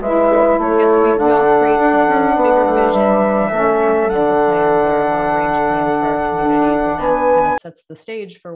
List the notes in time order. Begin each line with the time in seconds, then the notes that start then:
0.00 G#3 E4 B4 E5
0.58 A3 A4 C#5
1.17 D3 D4 F#5
1.78 D4
2.07 C#4
2.35 B3 B4
2.65 A3
2.93 G3 E5
3.50 A3 C#4 A4
4.09 D3 D4 F#5
6.41 D4
6.98 B3 B4 G#5